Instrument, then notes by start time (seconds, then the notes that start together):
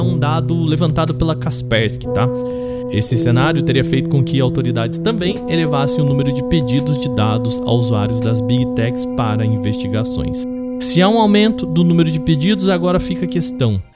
tuba
0.00 B2
2.03 B3
3.11 E3
5.25 B3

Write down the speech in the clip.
um dado levantado pela Kaspersky, tá? Esse cenário teria feito com que autoridades também elevassem o número de pedidos de dados a usuários das Big Techs para investigações. Se há um aumento do número de pedidos, agora fica a questão: